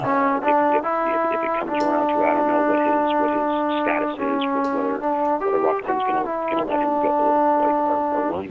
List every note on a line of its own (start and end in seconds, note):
0.03 0.42 C#4
0.42 0.83 D4
0.83 1.66 E4
1.67 4.17 D4
4.17 5.00 C#4
5.00 5.40 D4
5.40 5.81 G4
5.87 6.25 F#4
6.25 6.67 E4
6.67 8.33 D4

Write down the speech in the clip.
Uh, if, if if if it comes around to it, I don't know what his what his status is, wh- whether whether Rakuten's going to going to let him go, like are, are willing.